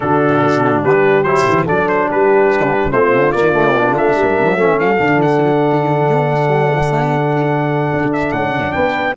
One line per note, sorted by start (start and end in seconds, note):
0.00 0.83 D3
0.00 1.25 D4
0.00 0.84 F#4
0.00 0.83 A4
0.83 1.24 G3
0.83 1.65 G4
0.83 1.23 B4
1.23 1.45 F#3
1.23 1.67 E4
1.23 1.65 C5
1.48 1.69 E3
1.65 2.10 F#3
1.65 2.92 D4
1.65 2.07 A4
1.65 1.88 D5
1.88 2.09 C5
2.08 2.92 G3
2.08 2.91 G4
2.08 2.91 B4
2.91 3.33 A3
2.91 3.33 C4
2.91 4.16 F4
2.91 3.31 C5
3.31 3.53 A#3
3.31 3.97 A#3
3.31 3.94 D5
3.53 3.73 A3
3.78 4.57 D4
3.97 4.15 A3
3.97 4.79 E5
4.15 4.55 G3
4.15 4.59 A#4
4.55 4.97 A3
4.55 4.97 C#4
4.55 8.73 A4
4.79 5.21 F5
4.97 7.91 D3
4.97 9.14 D4
5.22 8.12 F#5
7.93 8.33 D4
8.12 8.32 E5
8.32 8.74 C#4
8.32 8.72 F#5
8.72 9.14 B3
8.72 9.14 B4
8.72 9.14 G5